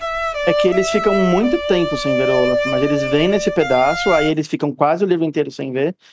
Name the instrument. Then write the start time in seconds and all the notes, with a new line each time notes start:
violin
0.00 E5
0.34 D5
0.70 E5
1.42 D5
3.58 F5